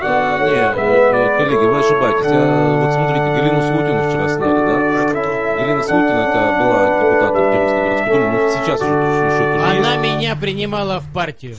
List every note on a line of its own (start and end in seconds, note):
0.00 0.39 B3
0.00 0.73 F#4
0.00 0.38 D5
0.00 0.75 F#5
0.38 0.75 A3
0.38 0.72 C#5
0.72 1.48 G#3
0.72 1.47 B3
0.72 1.45 B4
0.72 1.12 E5
1.12 1.48 D5
1.46 2.21 A3
1.46 2.20 E4
1.46 6.59 A4
1.46 2.21 C#5
2.20 4.40 D3
2.20 4.39 D4
2.20 4.40 F#5
4.39 5.13 D4
4.39 5.12 F#4
4.39 5.13 D5
5.13 5.87 C#4
5.13 5.87 E4
5.13 5.87 E5
5.87 8.07 D4
5.87 6.23 D4
5.87 7.33 F#5
6.23 6.58 C#4
6.58 6.95 B3
6.58 8.07 B4
6.99 7.32 A3
7.32 8.05 G3
7.32 8.79 E5
8.06 8.79 A3
8.06 8.79 C#4
8.06 10.26 A4
8.79 10.27 D3
8.79 10.25 F#4
8.79 10.26 D5